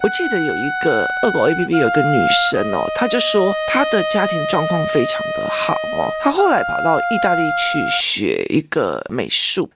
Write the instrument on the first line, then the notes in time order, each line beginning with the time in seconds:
clarinet
0.00 F#5
1.72 F5
2.53 D#5
6.36 F5